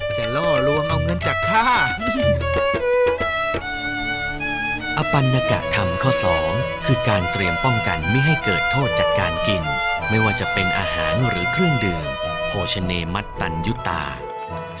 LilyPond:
\new Staff \with { instrumentName = "violin" } { \time 4/4 \tempo 4 = 150 d''2. e''4 | fis''4 e''8 d''8 cis''4 b'4 | e''4 fis''2 gis''4 | fis''8 e''8 dis''4 cis''2~ |
cis''4 dis''4 f''2 | g''4 f''4 d''4 dis''4 | f''4 g''4 f''4 dis''4 | f''2 dis''2 | }